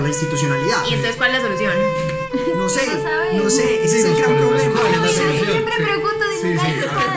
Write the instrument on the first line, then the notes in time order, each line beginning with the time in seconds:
violin
0.01 B4
1.16 C5
2.29 B4
2.85 A4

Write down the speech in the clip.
la institucionalidad. ¿Y entonces cuál es la solución? No sé, no, sé, ese es el gran problema. siempre pregunto dime cuál